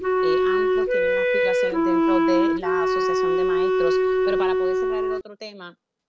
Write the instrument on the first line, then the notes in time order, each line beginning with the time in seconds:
clarinet
0.00 F#4
0.87 B4
1.72 E4
2.60 F#4